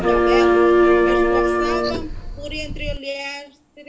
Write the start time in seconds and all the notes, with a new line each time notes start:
0.00 A#3 F4 D5